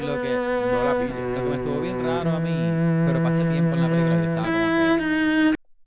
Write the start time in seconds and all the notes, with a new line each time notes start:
0.00 B3
1.09 B2
2.21 E3
4.43 E4
4.98 D#4